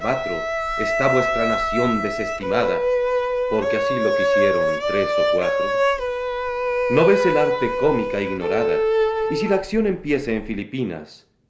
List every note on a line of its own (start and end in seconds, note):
0.00 2.40 E5
2.42 3.61 B4
3.61 4.80 C#5
4.80 5.40 D5
5.42 5.98 C#5
5.98 8.38 B4
8.41 9.61 A4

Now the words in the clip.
Batro está vuestra nación desestimada, porque así lo quisieron tres o cuatro. ¿No ves el arte cómica ignorada? Y si la acción empieza en Filipinas,